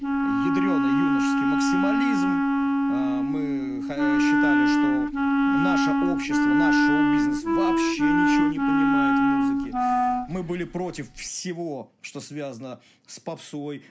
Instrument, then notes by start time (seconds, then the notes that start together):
clarinet
0.00 C#4
3.95 D4
5.11 C#4
6.27 D4
7.42 E4
7.95 D4
8.53 C#4
9.70 B3